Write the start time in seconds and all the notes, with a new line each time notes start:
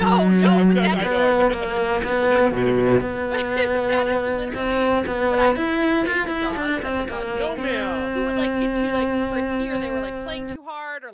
0.00 F#3
1.03 B3
1.51 A#3
2.03 B3
2.52 B2
3.00 B3
4.54 C4
5.06 B3
5.56 E4
6.06 F4
6.27 E4
6.56 D4
6.82 C4
7.08 A#3
7.56 C4